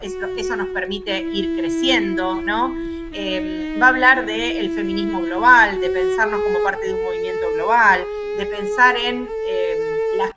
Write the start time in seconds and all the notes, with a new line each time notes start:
0.02 F#4
1.06 E4
3.11 D#4
4.14 E4
5.69 F#4
6.19 G#4
6.73 A4
7.78 G#4
9.27 A4